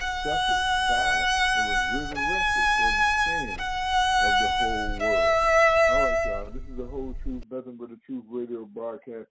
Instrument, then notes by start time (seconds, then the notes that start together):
violin
0.00 F#5
2.15 G#5
3.58 F#5
4.99 E5